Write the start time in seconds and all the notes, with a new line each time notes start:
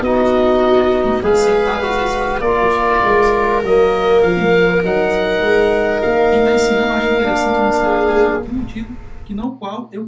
0.00 B3 D#4 F#4 D#5
1.22 G#3 G#4 B4 F5
1.82 F#4
2.40 A#3 F4 A#4 D5
3.03 G#3
3.63 F#3 A#3 D#5
4.21 F3 F5
4.83 F#3 D#4 F#5
5.41 G#3
6.01 A#3 F5
7.22 D4
7.82 G#4